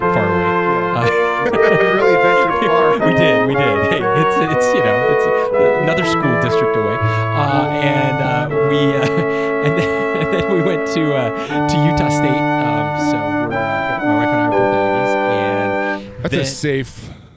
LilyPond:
<<
  \new Staff \with { instrumentName = "trumpet" } { \time 4/4 \tempo 4 = 120 c''2 d''4 dis''4 | f''4 cis''4 dis''4 f''8 dis''8 | cis''4 dis''2 e''4~ | e''8 d''8 cis''2 fis''4~ |
fis''4 e''2.~ | e''2. fis''4~ | fis''2. g''4 | fis''4 g''2. | }
  \new Staff \with { instrumentName = "horn" } { \time 4/4 a'2 ais'2 | c''4 ais'4 gis'2 | ais'4 b'2. | a'8 gis'8 a'2.~ |
a'1~ | a'1~ | a'1~ | a'4 b'2. | }
  \new Staff \with { instrumentName = "trombone" } { \time 4/4 f'2. g'4 | f'2 dis'4 cis'4 | fis'2. b4 | e'2. d'4~ |
d'4 cis'2.~ | cis'2. d'4~ | d'2. e'4 | d'1 | }
  \new Staff \with { instrumentName = "tuba" } { \time 4/4 f2 ais4 a8 g8 | a4 ais4 c'4 cis'4 | fis4 b4 a4 gis8 fis8 | e4 a4 a,4 d4~ |
d4 a2.~ | a2. d4~ | d2 d'4 cis'4 | d'4 g2. | }
>>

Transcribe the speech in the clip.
far away. Yeah. Uh, you really ventured far. we did, we did. Hey, it's it's you know it's another school district away, uh, and uh, we uh, and then, and then we went to uh, to Utah State. Um, so we're uh, Okay. my wife and I are both Aggies, and that's then, a safe,